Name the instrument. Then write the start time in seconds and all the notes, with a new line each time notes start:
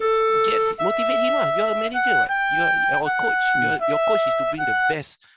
clarinet
0.00 A4
0.78 E5
1.92 F#5
2.28 G5
3.03 F#5
3.79 E5
4.56 F#5